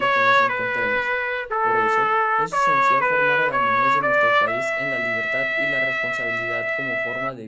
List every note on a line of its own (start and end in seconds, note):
0.00 0.49 C#5
0.49 1.49 B4
1.50 2.50 A4
2.52 3.00 C#5
3.00 3.50 B4
3.51 4.01 C#5
4.02 4.47 D5
4.47 7.34 E5